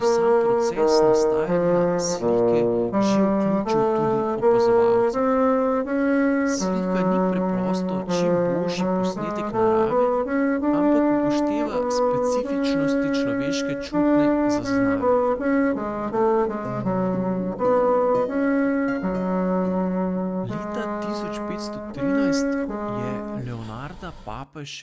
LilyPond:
\new Staff \with { instrumentName = "bassoon" } { \time 4/4 \tempo 4 = 82 ais4 dis4 f4 ais,4 | g4 a4 ais4 c'4 | cis'4 fis2 f4 | fis8 gis8 a8 b8 cis'8 d'4. |
b4 cis'2 d'4 | cis'8 b8 cis'8 gis8 a8 gis8 fis4 | b4 cis'4 fis2 | gis2 cis'4 gis4 | }